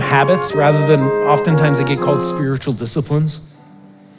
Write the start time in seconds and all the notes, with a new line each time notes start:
0.00 C#3 F4 G#4 C#5
0.48 G3 D#4 A#4 D#5
0.99 G#3 G#4 C5
1.47 A#3 C#4 F4 A#4
1.96 F3 C4 G#4